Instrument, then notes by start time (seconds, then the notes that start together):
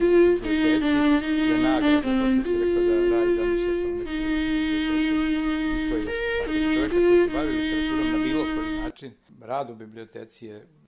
viola
0.00 F4
0.44 D#4
0.81 D4
1.21 D#4
1.81 D4
2.02 C4
2.45 F4
4.05 D#4
6.07 A#4
6.46 D#4
6.91 F4
7.28 D#4